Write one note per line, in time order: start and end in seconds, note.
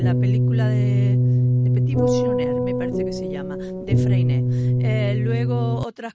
0.00 1.94 B2
1.95 2.91 B3
2.91 3.88 F#3
3.90 5.83 B2